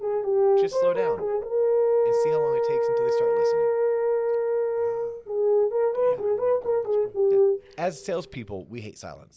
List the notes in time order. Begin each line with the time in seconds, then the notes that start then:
0.00 G#4
0.23 G4
0.71 C5
0.95 A#4
1.18 G#4
1.42 A#4
5.26 G#4
5.70 A#4
5.94 B4
6.18 G#4
6.38 B4
6.64 A#4
6.85 G#4
7.14 G4